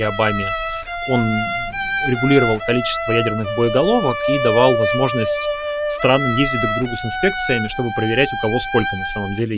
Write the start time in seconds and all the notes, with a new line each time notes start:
0.00 E5
0.86 F5
1.71 G5
2.14 F5
2.59 E5
3.44 D5
5.98 E5
6.85 F#5
7.69 G5